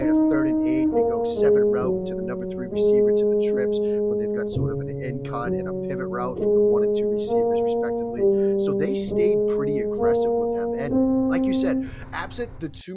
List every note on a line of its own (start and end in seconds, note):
0.00 0.91 D#4
0.92 1.35 A#3
1.35 1.80 G#3
1.81 2.70 F#3
2.70 4.52 G#3
4.55 5.44 C#3
5.44 6.35 F#3
6.39 7.27 G#3
7.27 8.17 A#3
8.17 9.07 G3
9.10 9.98 G#3
9.98 10.88 A#3
10.90 11.81 C4